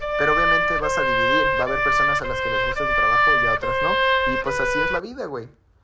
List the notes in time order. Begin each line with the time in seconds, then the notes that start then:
0.00 D5
0.82 C5
1.65 D5
2.22 C5
2.75 D5
3.61 C5
4.45 B4